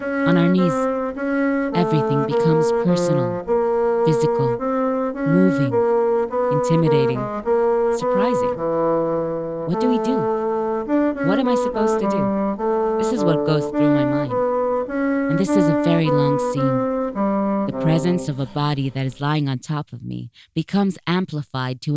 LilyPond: \new Staff \with { instrumentName = "bassoon" } { \time 4/4 \tempo 4 = 105 cis'4 c'4 cis'4 a4 | ais4 f4 ais2 | c'4 cis'4 ais4 b4 | ais8 gis8 ais4 b4 e4~ |
e4 a2 d'8 cis'8 | b8 a8 g4 a4 d4 | d'4 b4 cis'4 d'4 | b4 c'4 g4 c4 | }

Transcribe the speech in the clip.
on our knees. Everything becomes personal, physical, moving, intimidating, surprising. What do we do? What am I supposed to do? This is what goes through my mind. And this is a very long scene. The presence of a body that is lying on top of me becomes amplified to